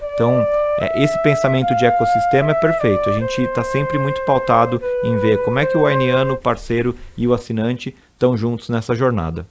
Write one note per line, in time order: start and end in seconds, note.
0.00 0.79 D5
0.79 1.59 E5
1.60 2.40 F5
2.40 2.79 E5
2.79 3.19 D5
3.20 4.80 C5
4.80 5.60 B4
5.60 6.40 C5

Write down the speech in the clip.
Então é, esse pensamento de ecossistema é perfeito. A gente está sempre muito pautado em ver como é que o Ainiano, o parceiro e o assinante estão juntos nessa jornada.